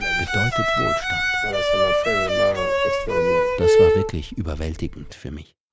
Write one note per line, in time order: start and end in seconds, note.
0.00 0.26 G5
0.27 0.51 F#5
0.51 1.01 E5
1.01 1.52 F#5
1.52 2.04 D5
2.04 2.28 E5
2.28 2.53 D5
2.55 3.06 C#5
3.08 3.59 B4
3.59 4.10 A4